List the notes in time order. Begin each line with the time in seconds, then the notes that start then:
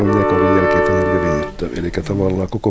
0.00 D3 F#4 A4 D5